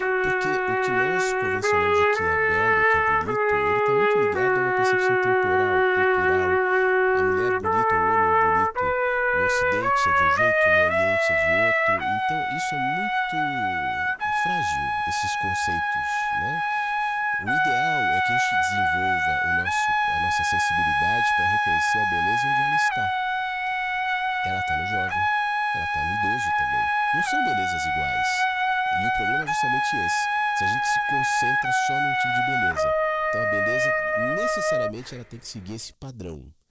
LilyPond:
\new Staff \with { instrumentName = "trumpet" } { \time 4/4 \tempo 4 = 55 fis'4. gis'8 a'4 gis'4 | fis'2. a'4 | b'4 cis''8 dis''8 e''4 fis''4~ | fis''4 gis''2. |
fis''2 gis''2~ | gis''4 fis''2 gis''4~ | gis''4 fis''2 gis''4~ | gis''4 fis''4 dis''2 | }